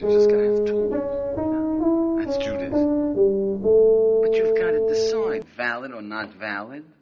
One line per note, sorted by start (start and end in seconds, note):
0.01 0.90 G#3
0.90 1.36 C#4
1.37 1.80 D#4
1.80 2.25 E4
2.25 2.70 C#4
2.71 3.15 D4
3.15 3.60 G3
3.62 5.42 A3